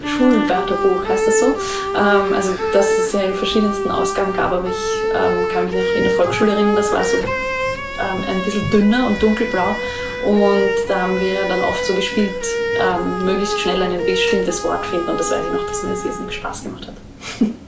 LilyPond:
\new Staff \with { instrumentName = "viola" } { \time 4/4 \tempo 4 = 116 d'4 g'4 a'4 g'4~ | g'4 a'4 g'2~ | g'4 a'2 ais'4 | gis'4. ais'8 c''4 cis''4~ |
cis''4 b'2. | ais'4 b'2. | ais'4 gis'2 ais'4 | gis'1 | }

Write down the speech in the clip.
Schulwörterbuch, heißt das so. Ähm, also, dass es ja in verschiedensten Ausgaben gab, aber ich ähm, kann mich noch in der Volksschule erinnern, das war so ähm, ein bisschen dünner und dunkelblau. Und da haben wir dann oft so gespielt, ähm, möglichst schnell ein bestimmtes Wort finden. Und das weiß ich noch, dass mir das riesig Spaß gemacht hat.